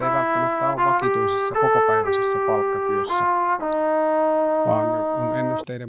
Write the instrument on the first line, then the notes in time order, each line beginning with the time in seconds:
trombone
0.01 E4
0.77 F4
1.01 G4
1.54 A4
2.05 G4
3.09 F4
3.59 D#4